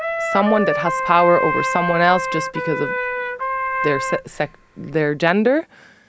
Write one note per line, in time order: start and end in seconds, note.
0.00 0.42 E5
0.45 0.84 D5
0.84 2.53 C5
2.53 3.38 B4
3.39 4.24 C5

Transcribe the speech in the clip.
someone that has power over someone else just because of their se- sec- their gender